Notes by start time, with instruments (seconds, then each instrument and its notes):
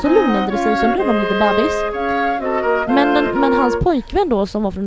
0.00 bassoon C4, clarinet D#4, oboe D#5, flute G#5
0.27 flute F#5
0.48 bassoon C#4, clarinet F4, oboe C#5, flute F5
0.74 clarinet F#4
0.97 bassoon G#3, clarinet G#4, oboe C5, flute D#5
1.92 bassoon C#4, oboe C#5, flute F5
2.37 bassoon C4, clarinet F#4, flute D#5
2.44 oboe A4
2.61 bassoon A#3, oboe A#4
2.86 bassoon A3, clarinet F4, oboe C5, flute F5
3.22 flute D#5
3.34 bassoon A#3, oboe A#4, flute C#5